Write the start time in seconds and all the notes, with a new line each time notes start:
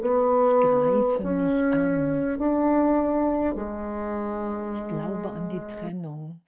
0.00 B3
1.22 C#4
2.38 D4
3.55 G#3